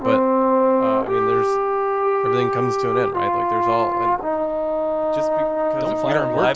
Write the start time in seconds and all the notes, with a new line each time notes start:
0.00 C4
1.06 G4
3.13 F4
4.22 D#4